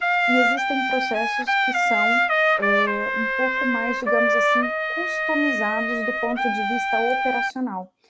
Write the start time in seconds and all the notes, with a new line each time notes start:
0.00 F5
0.57 G5
1.14 G#5
1.46 G5
1.74 F5
2.29 D#5
2.61 D5
2.87 C5
4.05 D5
4.62 D#5
6.36 G5